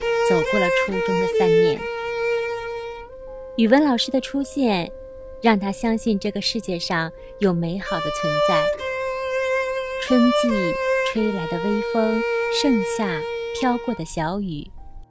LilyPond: \new Staff \with { instrumentName = "violin" } { \time 4/4 \tempo 4 = 137 ais'4 c''4 ais'4 a'4 | ais'2. c''4~ | c''1~ | c''1~ |
c''2 d''2 | c''2. d''4 | c''4. ais'2~ ais'8~ | ais'1 | }